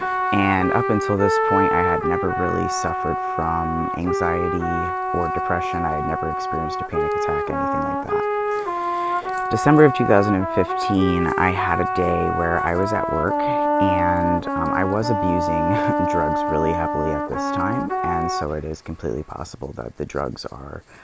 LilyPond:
\new Staff \with { instrumentName = "trombone" } { \time 4/4 \tempo 4 = 104 fis'4 g'4 a'4. g'8 | fis'2. g'4 | fis'1 | gis'4 cis'4 gis'4 f'4 |
fis'2 e'8 fis'8 g'4 | fis'2 e'4 d'4~ | d'4 cis'4 d'2~ | d'2 cis'4 fis'4 | }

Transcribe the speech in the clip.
And up until this point, I had never really suffered from anxiety or depression. I had never experienced a panic attack, anything like that. December of 2015, I had a day where I was at work and um, I was abusing drugs really heavily at this time. And so it is completely possible that the drugs are